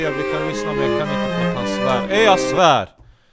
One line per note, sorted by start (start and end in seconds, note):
0.00 0.25 C4
0.00 0.75 D#4
0.00 0.51 G4
0.00 0.77 C5
0.25 0.51 A#3
0.51 1.03 G#3
0.51 1.03 G#4
0.75 1.01 F4
0.75 1.04 D5
1.03 1.29 G3
1.03 1.29 G4
1.03 1.56 C5
1.03 1.54 D#5
1.29 1.55 F3
1.29 1.56 G#4
1.54 2.07 G3
1.54 1.81 D4
1.54 2.08 B4
1.54 2.06 D5
1.81 2.05 G4
2.05 2.59 C3
2.05 2.57 D#4
2.05 2.59 G4
2.11 2.59 C5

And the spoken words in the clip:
jag kan lyssna men jag kan inte för att han svär Ey jag svär!